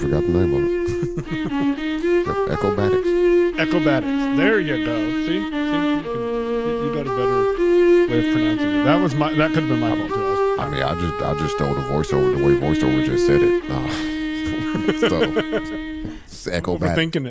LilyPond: \new Staff \with { instrumentName = "viola" } { \time 4/4 \tempo 4 = 119 f'2~ f'8 dis'8 cis'8 dis'8 | f'8 g'8 gis'8 fis'8 f'4 dis'4 | cis'4 dis'2 d'4 | ais2 g'4 f'4 |
dis'4 d'4 dis'2 | g'4 gis'2. | fis'8 f'8 dis'4 f'4 dis'4~ | dis'1 | }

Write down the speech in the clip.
forgot the name of it. yep, Echobatix. Echobatix. There you go. See, see, you can, you, you got a better way of pronouncing it. That was my, that could have been my fault too. I was, I mean, I just I just stole the voiceover the way voiceover just said it. Uh, so Echo Bat. overthinking